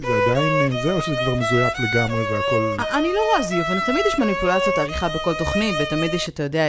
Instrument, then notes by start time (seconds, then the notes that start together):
violin
0.03 B4
0.35 C#5
0.71 D#5
1.40 E5
1.74 F#5
2.08 C#5
2.80 D#5
3.49 E5
4.19 C#5
4.88 D#5